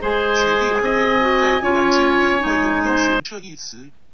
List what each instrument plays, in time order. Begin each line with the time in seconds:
0.00 bassoon G#3, clarinet G#4, oboe C5, flute G#5
0.81 bassoon C4, oboe D#5
1.20 clarinet F#4
1.61 bassoon C#4, clarinet F4, oboe C#5
2.39 bassoon G#3, clarinet D#4
2.85 oboe C5